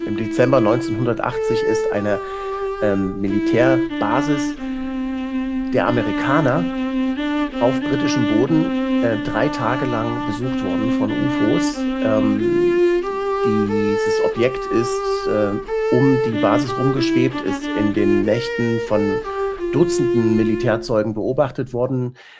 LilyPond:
\new Staff \with { instrumentName = "viola" } { \time 4/4 \tempo 4 = 92 e'2 a'4 g'4~ | g'4 e'4 d'4 c'4~ | c'4 d'4 c'4 d'8 c'8 | d'4 c'4 d'2 |
c'4 d'4 c'4 f'4 | g'4 a'4 g'2 | a'4 d'8 g'8 e'8 d'16 cis'16 d'8 f'8 | ais'4 a'8 g'8 f'2 | }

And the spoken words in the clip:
Im Dezember 1980 ist eine ähm, Militärbasis der Amerikaner auf britischem Boden äh, drei Tage lang besucht worden von UFOs. Ähm, dieses Objekt ist äh, um die Basis rumgeschwebt, ist in den Nächten von Dutzenden Militärzeugen beobachtet worden.